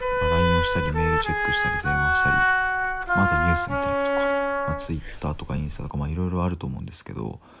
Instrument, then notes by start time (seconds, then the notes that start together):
oboe
0.00 B4
0.94 A4
1.24 G#4
1.83 F#4
3.06 F4
3.68 C#4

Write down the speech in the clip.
まあ、LINE をしたりメールチェックしたり電話したり、まあ、あとニュース見たりとか、まあ、Twitter とかインスタとかいろいろあると思うんですけど